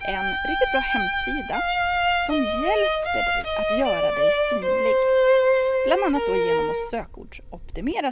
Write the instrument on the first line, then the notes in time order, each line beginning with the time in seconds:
violin
0.00 G5
1.52 F5
2.29 D#5
3.05 F5
3.44 D#5
3.84 D5
4.62 C5
6.13 A#4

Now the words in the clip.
en riktigt bra hemsida som hjälper dig att göra dig synlig. Bland annat då genom att sökordsoptimera